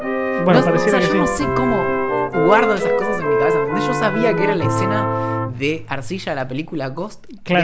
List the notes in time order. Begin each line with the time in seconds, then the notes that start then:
0.00 C4 G4 C5 D#5
0.47 F3 G#4 D5
0.93 G3 G4 B4
1.16 F4
1.38 C3 E4 G4 C5
1.85 C4
2.08 A#3 D4
2.30 A3 C4 A4 F5
2.74 G#3 B3 B4 E5
3.00 D5
3.20 A3 E4 A4 C5
3.66 D3 F4 B4
4.12 E3 E4 G#4
4.36 D4
4.58 A2 C4 E4 A4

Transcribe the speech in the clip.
Bueno, No, pareciera o sea, que yo sí. no sé cómo guardo esas cosas en mi cabeza, ¿entendés? Yo sabía que era la escena de Arcilla de la película Ghost, Claro.